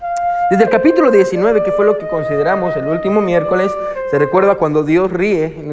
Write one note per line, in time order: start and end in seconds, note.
0.00 0.65 F5
0.65 1.32 C5
1.33 1.98 D5
1.98 3.30 D#5
3.30 3.94 D5
3.94 4.61 C5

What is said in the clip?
desde el capítulo 19, que fue lo que consideramos el último miércoles, se recuerda cuando Dios ríe,